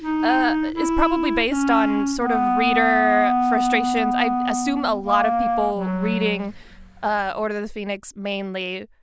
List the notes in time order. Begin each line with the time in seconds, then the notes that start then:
0.00 D#4
0.72 E4
1.48 C#4
2.19 B3
5.03 A#3
5.73 F#3